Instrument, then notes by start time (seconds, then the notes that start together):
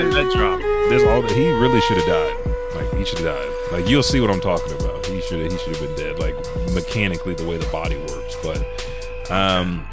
violin
0.00 F#4
0.61 G#4
1.20 A#4
2.36 B4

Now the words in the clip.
That, that all that he really should have died. Like he should have died. Like you'll see what I'm talking about. He should he should have been dead. Like mechanically the way the body works. But um,